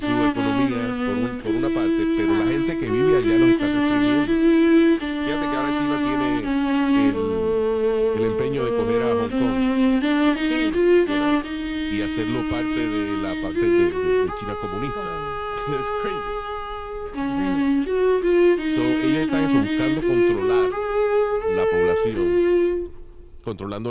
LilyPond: \new Staff \with { instrumentName = "viola" } { \time 4/4 \tempo 4 = 84 d'8 cis'8 b4 e'2 | fis'8 e'8 d'4 e'4 d'4~ | d'4 cis'4 a2 | ais4 c'4 d'8 dis'8 f'8 d'8 |
dis'2. f'8 fis'8 | gis'1 | cis'4 fis'8 f'8 dis'4 cis'8 dis'8 | f'8 fis'8 gis'4 a'4 f'4 | }